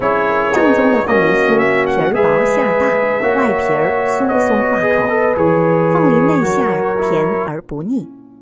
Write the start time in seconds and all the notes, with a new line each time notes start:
0.00 C#4 E4 G#4 C#5
0.53 B3 D#4
1.06 A#3 C#4 F#4 D#5
1.58 E5
1.86 F#5
2.12 G#3 G#4 B4 E5
3.21 A#3 F#4 C#5
4.27 B3 D#5
4.81 G#4 B4
5.08 A4
5.35 E3 G#4 C#5
6.41 F#3 F#4 A#4
6.98 E4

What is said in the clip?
正宗的凤梨酥皮儿薄馅儿大。外皮儿酥松化口，凤梨内馅儿甜而不腻。